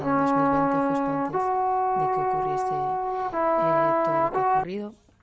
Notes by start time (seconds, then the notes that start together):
0.00 C#4
1.32 F#4
3.32 E4
4.34 F#4